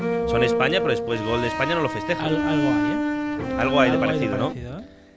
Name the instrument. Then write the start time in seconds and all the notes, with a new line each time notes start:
double bass
0.00 A#3
1.11 D#4
2.26 D4
3.42 C4